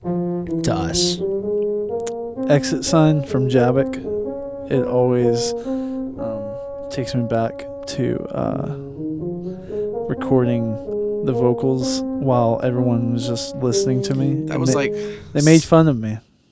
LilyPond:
\new Staff \with { instrumentName = "tuba" } { \time 4/4 \tempo 4 = 127 f4 e4 f8 g8 gis4 | ais4 c'4 cis'4 gis8 ais8 | c'8 gis8 cis'4 b4 ais4 | c'4 cis'2.~ |
cis'2 cis4 dis8 f8 | fis8 gis8 ais8 c'8 cis'4 gis4 | ais4 c'4 cis'4 c'4 | cis'4 g4 dis4 gis4 | }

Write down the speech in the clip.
to us? Exit sign from Jabik. It always um, takes me back to uh, recording the vocals while everyone was just listening to me. that and was they, like they made fun of me